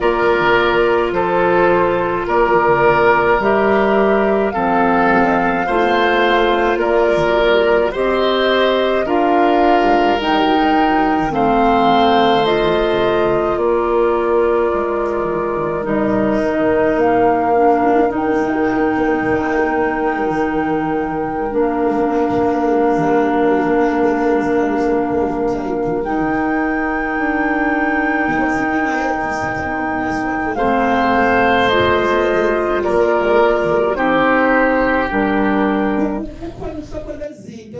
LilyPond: <<
  \new Staff \with { instrumentName = "flute" } { \time 4/4 \tempo 4 = 53 d''4 c''4 d''4 e''4 | f''2 d''4 dis''4 | f''4 g''4 f''4 dis''4 | d''2 dis''4 f''4 |
g''2. f''4~ | f''2. g''4~ | g''2. f''4 | dis''4 d''4 c''4 ais'4 | }
  \new Staff \with { instrumentName = "oboe" } { \time 4/4 ais'4 a'4 ais'2 | a'4 c''4 ais'4 c''4 | ais'2 c''2 | ais'1~ |
ais'1~ | ais'1~ | ais'2. c''4~ | c''4 ais'4 g'2 | }
  \new Staff \with { instrumentName = "clarinet" } { \time 4/4 f'2. g'4 | c'4 f'2 g'4 | f'4 dis'4 c'4 f'4~ | f'2 dis'4. d'8 |
dis'2. d'4~ | d'2. dis'4~ | dis'2. c'4 | f'2 dis'4 d'4 | }
  \new Staff \with { instrumentName = "bassoon" } { \time 4/4 ais4 f4 ais4 g4 | f4 a4 ais4 c'4 | d'4 dis'4 a2 | ais4 gis4 g8 dis8 ais4 |
dis2. ais4~ | ais2. dis'4 | d'4 dis'2 a4~ | a4 ais4 c'4 g4 | }
>>